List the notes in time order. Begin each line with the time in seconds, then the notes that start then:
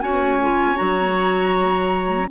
0.00 C#4 F#4 C#5 G#5
0.41 F4
0.75 F#3 F#4 A#5